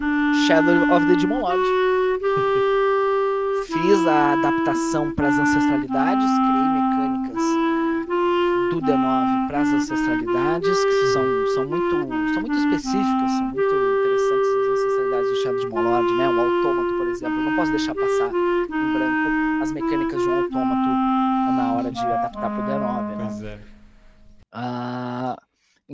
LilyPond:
\new Staff \with { instrumentName = "clarinet" } { \time 4/4 \tempo 4 = 82 d'2 fis'4 g'4~ | g'4 e'2 d'4 | c'2 e'4 f'4 | c'4 d'8 dis'8 f'8 g'4. |
f'8 dis'8 d'8 c'4 g'4.~ | g'4. f'2 dis'8~ | dis'8 g'8 f'8 dis'4. e'8 f'8 | c'2 ais8 gis4. | }